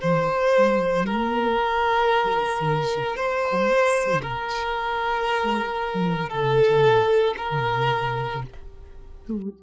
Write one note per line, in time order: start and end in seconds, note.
0.00 1.05 C5
1.05 3.16 A#4
3.16 4.21 C5
4.22 6.29 A#4
6.29 7.34 A4
7.37 8.42 A#4